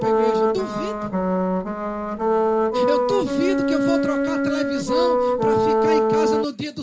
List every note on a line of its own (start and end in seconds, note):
0.00 0.54 A3
0.56 1.10 G#3
1.11 1.64 F#3
1.64 2.17 G#3
2.18 2.71 A3
2.71 3.24 B3
3.24 4.85 C#4
4.86 5.37 B3
5.37 6.44 A3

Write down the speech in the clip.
para a igreja. duvido. Eu duvido que eu vou trocar a televisão para ficar em casa no dia do